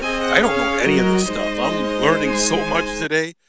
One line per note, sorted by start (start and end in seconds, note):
0.00 0.41 C4
0.00 0.82 G#4
0.00 0.41 D#5
0.00 0.20 G#5
0.20 0.41 F#5
0.41 0.84 C#4
0.41 0.81 C#5
0.41 0.82 F5
0.82 1.26 F#3
0.82 1.23 F#4
0.82 1.23 A#4
0.82 2.25 D#5
1.23 3.06 G#3
1.23 3.06 D#4
1.23 3.06 C5
2.26 3.06 G#5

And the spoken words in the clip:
I don't know any of this stuff. I'm learning so much today.